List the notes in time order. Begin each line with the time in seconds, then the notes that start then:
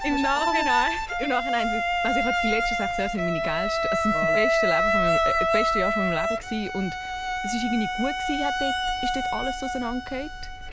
0.00 A5
1.08 F5
3.17 E5
6.42 F#5